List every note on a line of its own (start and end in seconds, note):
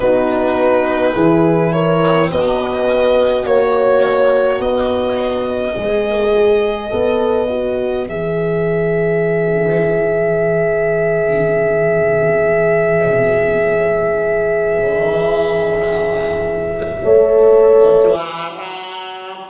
0.00 1.15 B3
0.00 1.14 D#4
0.00 1.14 F#4
0.00 1.72 B4
1.14 2.31 E3
1.14 2.30 E4
1.14 1.72 G#4
1.72 2.31 A#4
1.72 2.30 C#5
2.31 3.44 B3
2.31 5.74 F#4
2.31 3.46 B4
2.31 3.46 D#5
3.44 4.59 A#3
3.44 4.61 C#5
4.59 5.75 B3
4.59 17.01 B4
4.59 8.07 D#5
5.74 6.92 G#3
5.74 6.89 G#4
6.90 8.07 B3
6.90 7.47 A4
7.50 8.07 F#4
8.07 17.01 E3
8.07 17.03 G#4
8.07 18.16 E5
17.03 18.16 A3
17.03 18.16 A4
17.03 18.16 C#5